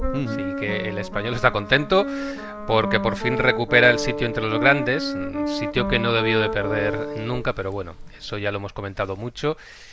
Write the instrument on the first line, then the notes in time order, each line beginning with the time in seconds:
bassoon
0.00 C4
0.24 C#4
0.66 F#3
1.10 G#3
1.92 C#4
2.35 G#3
2.79 G3
3.18 A3
3.67 D3
4.48 D4
4.89 C#4
5.31 D4
5.74 G3
6.13 A3
6.57 D3